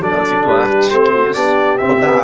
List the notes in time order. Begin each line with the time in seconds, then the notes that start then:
0.00 F#3 D4 A4 D5
0.46 G3 B4
0.68 G4
0.89 A3 C4 C5
1.12 F#4
1.33 B3 D4 G4 D5
1.77 C4 E5
2.02 B3